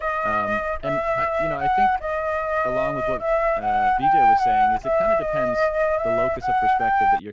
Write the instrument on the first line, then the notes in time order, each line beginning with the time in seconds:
flute
0.00 D#5
0.82 E5
1.57 F#5
2.00 D#5
3.20 E5
3.60 F#5
4.00 G5
4.38 F#5
4.83 E5
5.21 D#5
5.97 E5
6.41 F#5
6.79 G5